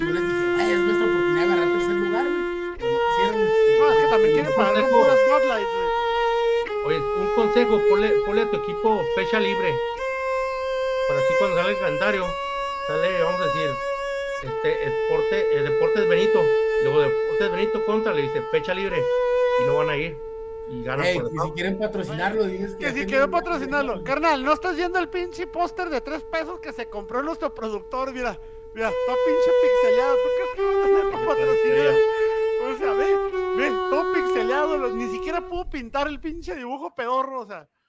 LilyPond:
\new Staff \with { instrumentName = "violin" } { \time 4/4 \tempo 4 = 54 f'2~ f'8 ais'8 a'4 | c''4 ais'4 gis'2 | ais'4 c''2 cis''4~ | cis''4 a'2.~ |
a'4 b'4 a'2~ | a'1~ | a'2 b'4. g'8 | a'4. g'8 fis'2 | }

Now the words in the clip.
Yo les dije, güey, es nuestra oportunidad de agarrar tercer lugar, güey. Pero no quisieron, güey. Los- No, es que también quieren pagar con puros Bud Lights, güey, pues no. Oye, un consejo, ponle, ponle a tu equipo fecha libre. Para así cuando sale el calendario, sale, vamos a decir, este esporte, eh, Deportes Benito, y luego Deportes Benito contra, le dice fecha libre, y no van a ir. Y ganan Ey, por que si default. quieren patrocinarlo, dices Que ya si una- patrocinarlo. Carnal, no estás viendo el pinche póster de tres pesos que se compró nuestro productor, mira, mira, todo pinche pixeleado. ¿Tú crees que va a tener para patrocinar? O sea, ve, ve, todo pixeleado, lo- ni siquiera pudo pintar el pinche dibujo pedorro, o sea.